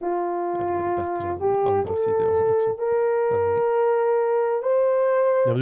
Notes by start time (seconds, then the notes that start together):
0.01 F4
1.39 G4
1.86 A4
2.78 A#4
4.62 C5